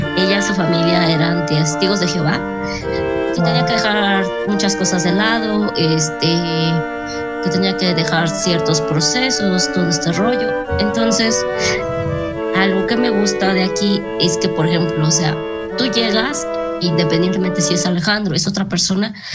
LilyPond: <<
  \new Staff \with { instrumentName = "clarinet" } { \time 4/4 \tempo 4 = 107 d''4 e''4 f''2~ | f''4 c''4 f''4 d''4 | g''2 f''2~ | f''2 e''2 |
fis''2 g''4 fis''8 e''8 | d''4 e''8 d''8 cis''4 b'4~ | b'4 cis''2. | d''4 e''4 cis''4 d''4 | }
  \new Staff \with { instrumentName = "horn" } { \time 4/4 a'1 | ais'4 g'4 c''4 ais'4~ | ais'1~ | ais'2. a'4~ |
a'2 b'4 cis''4 | b'2 a'2 | gis'4 a'2.~ | a'4 b'4 a'2 | }
  \new Staff \with { instrumentName = "cello" } { \time 4/4 f'4 e'4 d'2~ | d'4 e'4 f'2 | dis'2 d'2~ | d'2. cis'4 |
d'2. cis'4 | fis'4 e'2 fis'4 | e'1 | fis'4 e'2 d'4 | }
  \new Staff \with { instrumentName = "bassoon" } { \time 4/4 d'4 cis'4 d'4 d4 | g4 ais4 a4 ais4 | dis8 f8 g8 dis8 ais2~ | ais2 a8 g8 a4 |
d'4 cis'4 b4 ais4 | b8 a8 gis4 a4 d4 | e4 a,4 a4 gis4 | fis4 gis4 a4 fis4 | }
>>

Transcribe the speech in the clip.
ella, su familia eran testigos de Jehová, que tenía que dejar muchas cosas de lado, este, que tenía que dejar ciertos procesos, todo este rollo. Entonces, algo que me gusta de aquí es que, por ejemplo, o sea, tú llegas independientemente si es Alejandro, es otra persona,